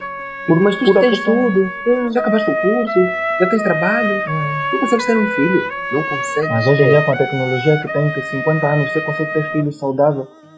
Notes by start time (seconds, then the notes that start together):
0.00 C#5
2.16 D#5
2.86 E5
3.57 D#5
4.27 C#5
4.98 B4
5.69 C#5
6.42 D#5
7.13 F#5
7.86 D#5